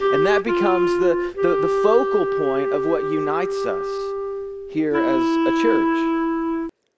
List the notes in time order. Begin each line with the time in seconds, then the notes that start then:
0.00 G4
0.45 F4
1.34 G4
4.91 E4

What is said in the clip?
And that becomes the, the, the focal point of what unites us here as a church.